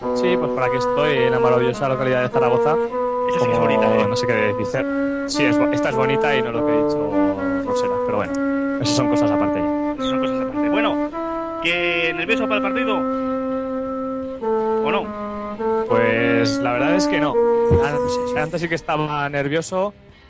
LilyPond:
\new Staff \with { instrumentName = "bassoon" } { \time 4/4 \tempo 4 = 104 b,4 b4 ais4 gis4 | ais4 b2.~ | b16 cis'4 d'4 a4 d8.~ | d16 d'8 cis'8 b4 cis'4 d'8.~ |
d'4~ d'16 c'4 d'4 e'8.~ | e'16 f'4 c'2~ c'8.~ | c'4 a4 gis4 a8 b8 | cis'4 d'4 ais4 b4 | }